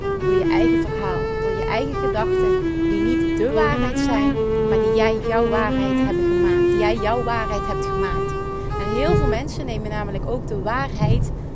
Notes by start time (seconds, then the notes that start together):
0.01 G4
0.21 F#4
0.42 E4
0.87 A4
1.93 G4
2.18 F#4
2.61 E4
3.49 A3
3.70 B3
3.92 C#4
4.34 A3
5.23 A#3
5.66 C4
6.08 F4
6.96 G4
8.70 G#4